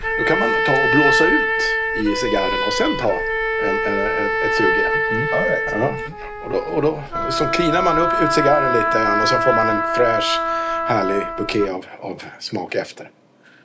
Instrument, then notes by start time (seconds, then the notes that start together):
oboe
0.02 A4
2.04 B4
3.07 A4
6.10 G#4
7.09 E4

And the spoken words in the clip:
Då kan man ta och blåsa ut i cigarren och sen ta en, en, ett, ett sug igen. Ja, rätt. Ja. Och då, och då så cleanar man upp ut cigarren lite grann och så får man en fräsch härlig buké av, av smak efter.